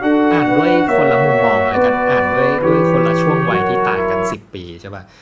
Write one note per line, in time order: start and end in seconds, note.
0.00 0.87 D4
0.00 2.61 F#4
0.00 0.45 A4
0.00 0.88 F#5
0.47 0.87 B4
0.87 1.74 A#3
0.87 1.72 C#5
0.87 1.72 E5
1.72 2.61 B3
1.72 3.46 B4
1.72 2.59 D5
2.61 3.48 E3
2.61 3.49 G4
2.61 4.34 C#5
3.48 4.34 F#3
3.48 3.94 F#4
3.48 4.34 A#4
3.94 4.34 E4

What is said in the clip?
อ่านด้วยคนละมุมมองอะไรกันอ่านด้วยด้วยคนละช่วงวัยที่ต่างกัน 10 ปีใช่ปะ่ะ